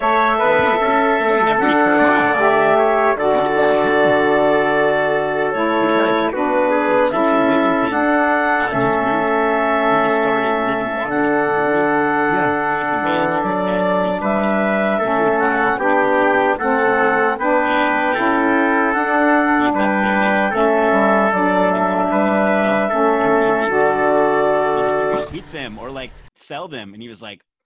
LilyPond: <<
  \new Staff \with { instrumentName = "clarinet" } { \time 4/4 \tempo 4 = 76 e''2 fis''4 e''4 | d''2. cis''4 | b'4 e''4 fis''4 e''4~ | e''2 fis''2~ |
fis''4 d''4 e''4. fis''8 | g''4 fis''4 g''2 | fis''4 g''4 e''4 d''8 e''8~ | e''2 d''2 | }
  \new Staff \with { instrumentName = "trumpet" } { \time 4/4 cis''8 b'8 a'4. d''4 cis''8 | a'1 | fis'8 gis'8 a'2.~ | a'1~ |
a'2 b'4 a'4 | g'4 a'4 b'4 a'4~ | a'4 b'4 a'2 | b'4 a'2. | }
  \new Staff \with { instrumentName = "saxophone" } { \time 4/4 a'2. g'4 | fis'2. e'4 | d'4 e'4 d'4 cis'4~ | cis'2 d'2~ |
d'2. cis'4 | d'4 c'4 d'4 e'4 | d'2 cis'4 d'4~ | d'4 cis'4 fis'2 | }
  \new Staff \with { instrumentName = "bassoon" } { \time 4/4 a8 b8 cis'8 a8 d'4 a4 | d2. a4 | b4 cis'4 d'4 a4~ | a2 d2~ |
d8 e8 fis4 g4 a4 | b4 a4 b4 cis'4 | d'4 g4 a8 g8 fis4 | g4 a4 d2 | }
>>